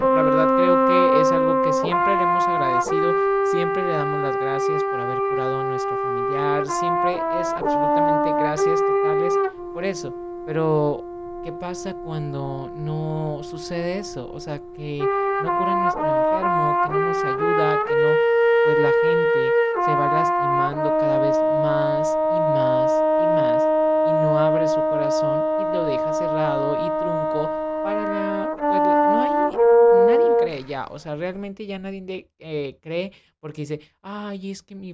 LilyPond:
\new Staff \with { instrumentName = "trombone" } { \time 4/4 \tempo 4 = 63 c'2 f'4 g'4~ | g'2. f'8 e'8 | d'4 g'4 f'2~ | f'2.~ f'8. g'16~ |
g'16 f'8 dis'8 f'8 g'8 gis'8 ais'4~ ais'16~ | ais'8. f'4 dis'2~ dis'16~ | dis'1~ | dis'2 d'4 ais4 | }